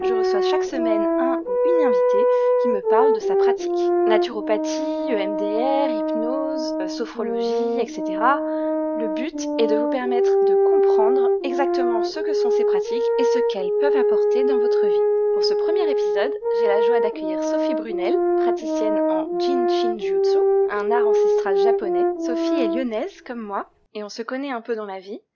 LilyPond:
\new Staff \with { instrumentName = "horn" } { \time 4/4 \tempo 4 = 84 fis'4 e'4 b'2 | a'8 g'8 f'4 dis'2~ | dis'2 ais4 dis'4~ | dis'4 d'4 g'2 |
f'4 gis'4 ais'4 gis'4~ | gis'2. ais'4 | dis'4 f'4 dis'4 f'4 | g'4 gis'4 g'8 f'8 e'4 | }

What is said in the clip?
je reçois chaque semaine un ou une invitée qui me parle de sa pratique. Naturopathie, EMDR, hypnose, euh, sophrologie, etc. Le but est de vous permettre de comprendre exactement ce que sont ces pratiques et ce qu'elles peuvent apporter dans votre vie. Pour ce premier épisode, j'ai la joie d'accueillir Sophie Brunel, praticienne en Jin Shin Jutsu, un art ancestral japonais. Sophie est lyonnaise comme moi et on se connaît un peu dans la vie,